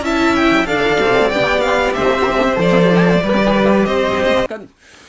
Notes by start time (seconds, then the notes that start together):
0.00 C#4 E4 E5 A5
0.35 G5
0.66 D4 A4 D5 F5
1.00 C4
1.29 B3 G4 G5
1.60 F5
1.93 C4 C5 E5
2.55 F3 A4 D5
3.23 G3 G4 B4
3.85 C4 C5 D#5